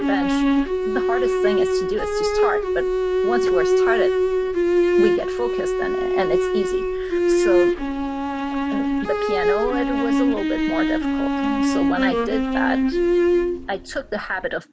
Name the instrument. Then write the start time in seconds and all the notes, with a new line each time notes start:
viola
0.00 C#4
0.65 F#4
1.98 G#4
2.62 F#4
4.54 F4
5.20 F#4
7.10 F4
7.78 C#4
9.04 G#4
9.70 C#4
10.36 D#4
11.01 C#4
11.94 C4
12.11 A#3
12.28 C4
12.91 F4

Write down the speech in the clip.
bench, the hardest thing is to do is to start. But once we're started, we get focused and, and it's easy. So uh, the piano, it was a little bit more difficult. So when I did that, I took the habit of